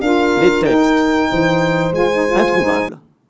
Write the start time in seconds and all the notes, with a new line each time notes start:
0.00 D4 F4 A#4 F5
0.64 D#4 G5
1.29 E3 C5
1.91 G#3 F4 G#5
2.12 D#4
2.26 F4
2.59 D#4